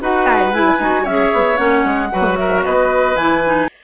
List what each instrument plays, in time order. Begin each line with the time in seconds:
0.00 bassoon D#4, clarinet F#4, oboe B4, flute F#5
0.52 clarinet E4, bassoon E4, flute G#5
0.78 bassoon D#4, clarinet F#4
1.02 bassoon C#4, oboe C#5, flute E5
1.08 clarinet G#4
1.32 bassoon B3
1.56 bassoon A#3, clarinet C#4, flute F#5
1.84 bassoon G#3
2.11 bassoon F#3, clarinet F#4, oboe B4
2.36 oboe A#4, flute E5
2.64 bassoon B3, oboe B4, flute D#5
3.15 bassoon E3, clarinet E4, flute G#5
3.44 clarinet D#4